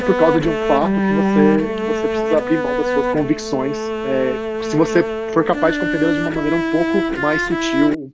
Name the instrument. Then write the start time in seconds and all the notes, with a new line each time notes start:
cello
0.00 B3
0.43 A3
0.82 G3
1.59 A3
2.38 B3
3.18 A3
5.53 D4
6.34 E4
7.16 F4
7.51 E4